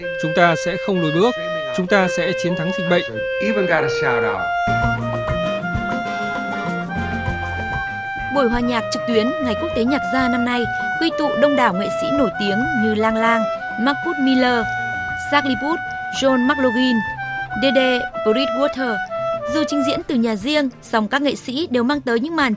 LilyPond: \new Staff \with { instrumentName = "clarinet" } { \time 4/4 \tempo 4 = 96 c''4. cis''8 dis''4 c''4 | cis''4 c''4 ais'4 f''4 | dis''4 f''2 g''4~ | g''4.~ g''16 dis''2 f''16~ |
f''8. fis''4 d''4 e''4 fis''16~ | fis''8. e''4 fis''2~ fis''16~ | fis''2 a''4. g''8 | fis''4 e''4 fis''8 e''8 d''8 e''8 | }